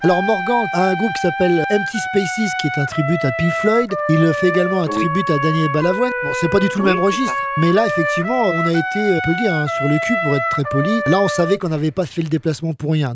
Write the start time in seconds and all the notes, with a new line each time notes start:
0.00 G5
1.93 F#5
2.90 E5
3.89 D5
4.86 C#5
5.80 B4
6.77 C#5
7.74 D5
8.23 E5
8.73 F#5
9.66 E5
10.64 D5